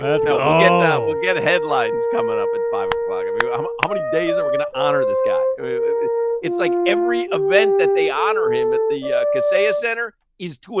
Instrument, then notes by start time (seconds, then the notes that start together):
horn
0.00 A4
0.44 A#4
3.85 D#5
4.26 D5
4.72 C5
5.59 A#4
6.42 F4
7.26 G4
8.14 A4
9.02 D5